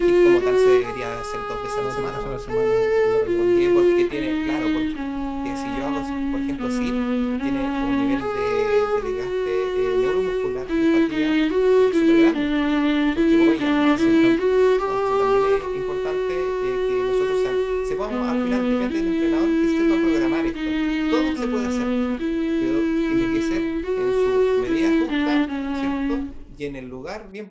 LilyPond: \new Staff \with { instrumentName = "viola" } { \time 4/4 \tempo 4 = 73 f'8 fis'8 gis'2 a'4 | f'4 dis'4 cis'2 | b4 cis'4 gis'4 fis'4~ | fis'4 e'8 dis'8 fis'8 e'8 d'4 |
e'8 d'8 e'8 fis'8 g'4 fis'4~ | fis'2 b4 e'4~ | e'4 dis'4 b4 e'4~ | e'4 fis'4 e'8 d'8 cis'4 | }